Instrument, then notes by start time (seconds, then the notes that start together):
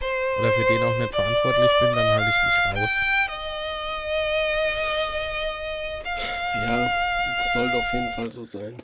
violin
0.01 C5
1.12 D5
1.93 D#5
2.18 F5
2.75 G5
3.28 D#5
6.04 F5